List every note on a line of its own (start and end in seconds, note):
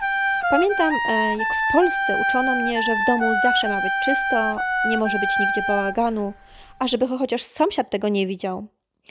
0.00 0.42 G5
0.42 0.65 F5
0.68 0.90 G5
0.90 1.35 A#5
1.38 1.80 A5
1.80 2.72 G5
2.74 3.19 A5
3.19 3.63 F#5
3.63 4.54 G5
4.55 5.00 F#5
5.03 5.95 G5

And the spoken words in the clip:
Pamiętam, e, jak w Polsce uczono mnie, że w domu zawsze ma być czysto, nie może być nigdzie bałaganu, a żeby chociaż sąsiad tego nie widział.